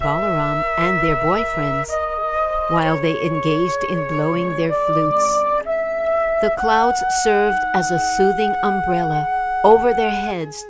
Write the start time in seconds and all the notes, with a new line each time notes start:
0.00 E5
1.88 D#5
2.83 C#5
4.69 D5
5.65 E5
6.56 F#5